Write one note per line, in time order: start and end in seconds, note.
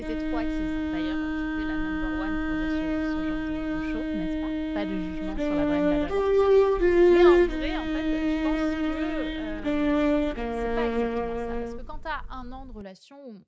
0.00 5.36 D#4
5.36 6.07 D4
6.09 6.80 G4
6.80 7.48 F4
7.48 9.62 D#4
9.63 10.35 D4
10.36 11.79 A#3